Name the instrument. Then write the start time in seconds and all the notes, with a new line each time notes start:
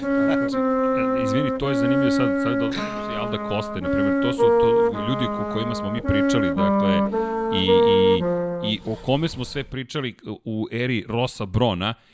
bassoon
0.00 C#4
0.50 C4
1.63 C#4
2.76 G#3
3.80 C#4
4.37 A#3
4.92 G#3
6.02 C#4
6.55 G3
7.10 A3
7.65 A#3
8.18 F3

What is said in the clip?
Tako je. znači, E, Izvini, to je zanimljivo sad, sad da se i Alda Koste, na primjer, to su to, ljudi o kojima smo mi pričali, dakle, i, i, i o kome smo sve pričali u eri Rosa Brona